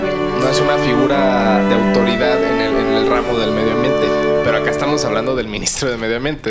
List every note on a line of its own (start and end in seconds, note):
0.00 1.11 D3
0.00 2.14 D4
0.00 1.08 F#4
0.00 1.10 D5
1.08 2.17 G3
1.08 2.16 B4
1.08 3.22 E5
2.17 3.24 A3
2.17 3.26 C#4
2.17 2.71 A4
2.71 3.25 G4
3.22 5.41 D3
3.22 5.40 A3
3.22 5.39 F#4
3.22 5.36 D5